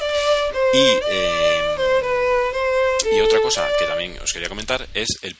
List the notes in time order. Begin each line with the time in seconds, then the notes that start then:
0.00 D5
0.53 C5
1.01 D5
1.76 C5
2.01 B4
2.52 C5
3.03 A4
3.55 D5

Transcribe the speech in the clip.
Y y otra cosa que también os quería comentar es